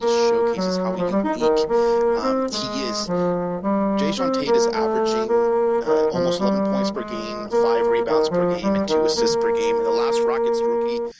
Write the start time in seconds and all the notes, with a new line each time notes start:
0.00 A#3
0.56 F#3
0.97 F3
1.10 G3
1.23 D#4
1.39 D#3
1.67 A#3
2.21 C4
2.52 G#3
3.07 F3
3.62 G3
4.16 C4
4.46 A#3
4.71 A3
5.27 A#3
5.85 D#3
6.13 F3
6.38 G3
6.93 G#3
7.50 A#3
8.08 D#3
8.30 F3
8.62 G3
8.87 D#3
9.15 A#3